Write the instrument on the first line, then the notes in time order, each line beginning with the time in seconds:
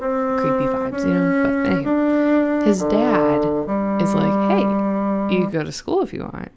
bassoon
0.00 C4
0.91 C#4
1.83 D4
2.78 D3
3.66 G3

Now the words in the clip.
creepy vibes, you know? But anywho, his dad is like, hey, you go to school if you want.